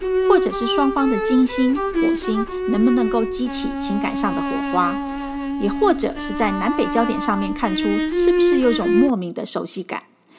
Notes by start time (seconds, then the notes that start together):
0.01 F#4
0.50 G4
0.97 A4
1.48 B4
1.75 G4
1.94 E4
2.22 F#4
2.34 G4
2.47 F#4
3.44 C#4
6.15 D4
7.63 D#4
8.11 F4
8.63 D#4
8.83 F4